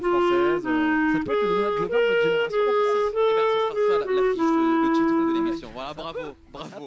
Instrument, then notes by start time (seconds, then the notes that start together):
clarinet
0.00 F4
0.61 D#4
1.25 G#4
1.88 A#4
2.49 G#4
3.12 A4
3.72 G#4
4.04 F#4
4.35 E4